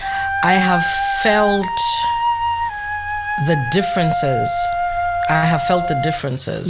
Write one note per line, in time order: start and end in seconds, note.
0.00 1.61 G5
1.61 2.69 A#5
2.69 3.77 G#5
3.77 6.19 F5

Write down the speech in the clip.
I have felt the differences I have felt the differences.